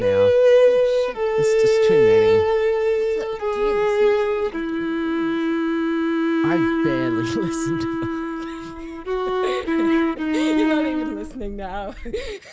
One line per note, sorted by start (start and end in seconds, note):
0.00 1.13 B4
1.13 3.39 A4
3.39 4.52 G#4
4.52 9.05 E4
9.05 9.61 F#4
9.66 10.17 E4
10.17 11.30 D#4